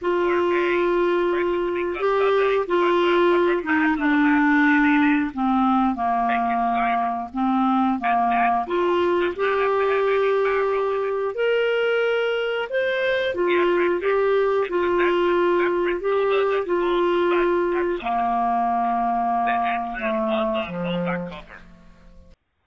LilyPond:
\new Staff \with { instrumentName = "clarinet" } { \time 4/4 \tempo 4 = 90 f'2. g'4 | f'4. dis'8 d'2 | c'4 ais2 c'4 | ais4 f'4 g'2~ |
g'4 ais'2 c''4 | f'4 g'4 f'2 | g'4 f'2 ais4~ | ais2 a4 f4 | }